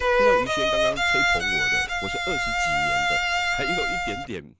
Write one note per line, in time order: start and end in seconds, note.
0.00 0.45 B4
0.46 0.93 D#5
0.96 1.40 F5
1.40 1.87 F#5
1.88 4.26 F5